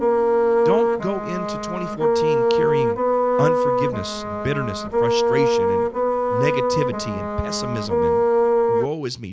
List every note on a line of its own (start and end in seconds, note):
0.00 0.98 A#3
0.99 1.97 G#3
1.99 2.95 A#3
2.95 3.91 B3
3.91 4.90 G#3
4.91 5.90 A#3
5.93 6.91 B3
6.91 7.88 G#3
7.88 8.86 A#3